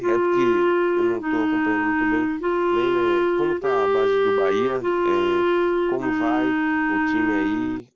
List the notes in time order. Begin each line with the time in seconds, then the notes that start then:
0.00 F4
1.19 D#4
2.40 F4
3.61 G4
4.81 F4
5.98 D#4